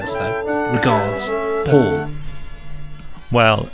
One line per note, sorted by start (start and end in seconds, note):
0.00 0.45 C#4
0.00 0.44 E4
0.00 0.85 A4
0.00 0.10 A5
0.13 0.44 G5
0.44 1.06 D4
0.44 0.86 D4
0.44 0.87 F#5
0.85 1.26 G3
0.85 1.26 B4
0.85 1.68 E5
1.11 1.26 B3
1.11 1.16 C#4
1.26 1.68 A3
1.26 1.67 C#4
1.26 2.12 A4
1.68 2.13 D3
1.68 2.10 A3
1.68 2.09 F#5